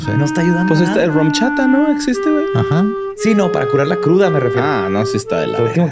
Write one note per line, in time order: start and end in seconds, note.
0.00 1.04 D#4
1.04 2.10 D4
2.11 3.15 G4
3.15 4.18 G#4
4.18 5.23 G4
5.23 5.75 A4